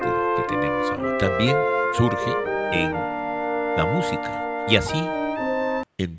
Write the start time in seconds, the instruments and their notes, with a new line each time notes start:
0.00 trombone F4, tuba F4, horn A4, trumpet C5
0.47 tuba D4, horn B4, trumpet D5
0.96 tuba C4, trombone G4, horn C5, trumpet E5
1.22 tuba A#3
1.45 tuba A3, trombone F4, trumpet F5
1.94 tuba A#3, horn A#4, trumpet D5
2.19 tuba G#3
2.44 tuba G3, trombone D#4, trumpet G5
2.71 tuba D#3
2.90 tuba A#3, trombone D4, trumpet F5
4.87 trombone D#4, tuba D#4, trumpet G5
5.12 tuba D4
5.36 tuba C4, horn C5, trumpet A5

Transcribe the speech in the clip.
de los que tenemos ahora. También surge en la música y así en